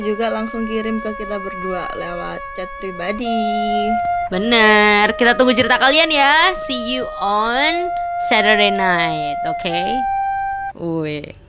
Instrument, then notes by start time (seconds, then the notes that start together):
flute
0.00 C#5
3.22 F5
4.30 D#5
7.52 F5
9.66 G5